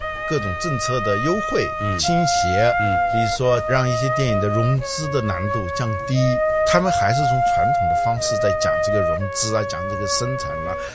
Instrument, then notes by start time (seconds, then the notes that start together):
flute
0.00 D#5
2.02 F5
3.40 D#5
4.79 C#5
6.13 D#5
6.83 F5
8.16 D#5
9.19 C#5